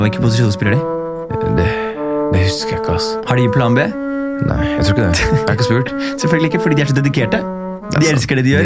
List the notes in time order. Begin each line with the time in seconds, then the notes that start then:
0.00 F#3
0.61 E3
1.28 A3
1.94 D3
2.58 A3
3.24 B3
3.87 C#4
4.55 D4
5.18 A3
5.55 B3
5.85 C#4
6.18 B3
6.49 A3
6.81 G#3
7.19 F#3
7.80 G#3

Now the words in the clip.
Hvilken posisjon spiller de? Eh, Det, det husker jeg ikke, ass. Har de plan B? Nei, jeg tror ikke det. Jeg har ikke spurt. Selvfølgelig ikke, fordi de er så dedikerte. Det De elsker det de gjør.